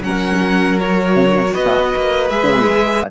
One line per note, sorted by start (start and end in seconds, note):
0.00 1.52 F#3
0.00 0.79 C#4
0.00 1.53 A#4
0.00 0.79 F#5
0.79 2.30 F#4
0.79 1.54 C#5
1.53 1.94 B3
1.53 3.04 B4
1.53 2.29 D#5
1.95 2.29 A#3
2.29 3.04 G#3
2.29 3.04 G#4
2.29 3.04 E5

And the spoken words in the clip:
você começar hoje a